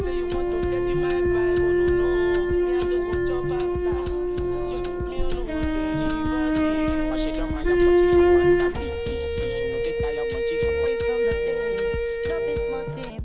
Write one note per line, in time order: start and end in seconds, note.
0.00 5.45 F4
5.46 7.64 D#4
7.64 8.73 F4
8.74 13.11 A#4